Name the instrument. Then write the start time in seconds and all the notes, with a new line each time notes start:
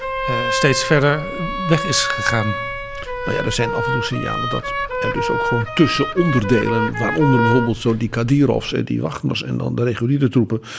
oboe
0.00 C5
1.04 C#5
3.06 B4
3.58 A#4
4.12 D#5
4.62 C#5
4.89 B4
5.14 A#4
5.65 D#5
6.15 C#5
6.42 B4
6.64 A#4
6.93 G#4
7.19 A#4